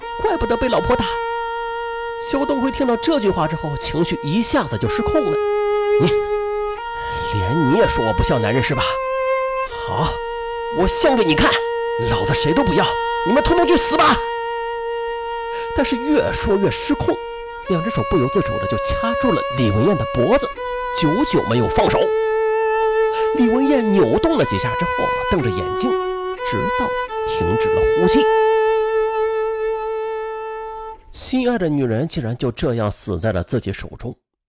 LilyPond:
\new Staff \with { instrumentName = "violin" } { \time 4/4 \tempo 4 = 62 ais'1~ | ais'4 gis'2 ais'4~ | ais'4 c''4 ais'2~ | ais'1~ |
ais'2~ ais'16 cis''4.~ cis''16~ | cis''4~ cis''16 b'4 a'4.~ a'16~ | a'4~ a'16 b'4 fis'4 b'8. | a'1 | }